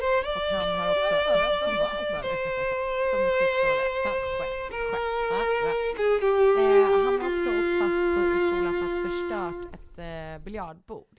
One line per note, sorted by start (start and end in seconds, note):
0.00 0.24 C5
0.24 2.22 D5
2.22 4.70 C5
4.71 5.95 A#4
5.97 6.21 G#4
6.21 7.20 G4
7.21 9.69 F4